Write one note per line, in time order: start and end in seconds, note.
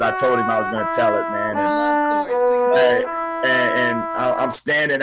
0.01 0.76 F#4
0.76 1.52 E4
1.54 2.27 D4
2.27 3.03 B3
3.03 4.55 E4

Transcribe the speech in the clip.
I told him I was going to tell it, man. And, I love stories. Please do. And, and I'm standing